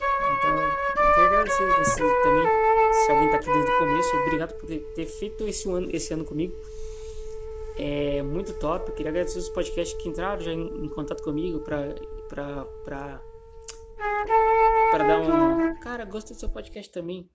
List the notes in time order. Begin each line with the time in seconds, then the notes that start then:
0.00 C#5
0.96 D5
1.47 C#5
1.99 B4
2.44 A4
3.46 B4
4.41 A4
14.00 G#4
14.28 A4
14.98 G#4
15.26 E4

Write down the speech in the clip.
Então, eu queria agradecer esse, também, se alguém está aqui desde o começo, obrigado por ter feito esse ano, esse ano comigo. é muito top. Eu queria agradecer os podcasts que entraram já em, em contato comigo para para dar um. Cara, gostei do seu podcast também.